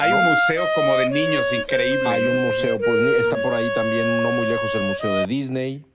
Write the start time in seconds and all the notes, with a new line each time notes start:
0.00 F5
0.55 D#5
1.10 C#5
1.68 C5
2.79 A#4
3.33 C#5
4.99 D#5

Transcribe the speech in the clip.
Hay ¿no? un museo como de niños increíble. Hay un museo, pues está por ahí también, no muy lejos, el Museo de Disney,